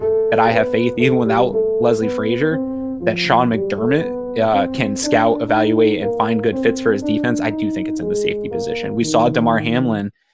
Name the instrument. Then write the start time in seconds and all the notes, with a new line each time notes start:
tuba
0.00 A3
0.51 B3
0.98 A3
1.24 G3
1.52 A3
2.00 B3
2.50 C4
3.00 F3
3.52 G3
3.76 A3
3.98 B3
4.52 C4
5.02 D4
5.47 D#4
6.01 A#3
6.52 C4
7.02 D4
7.49 D#4
8.00 G#3
8.51 A#3
9.00 D#3